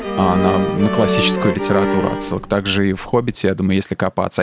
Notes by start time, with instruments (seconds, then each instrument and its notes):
0.00 cello G3, viola A#3, violin G4 D#5
0.76 cello F#3, viola A3, violin A4 D5
1.21 viola D4
1.35 viola A3, violin C5
1.54 cello G3, viola D4, violin G4 A#4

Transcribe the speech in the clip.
а, на, на классическую литературу отсылок. Также и в Хоббите, я думаю, если копаться.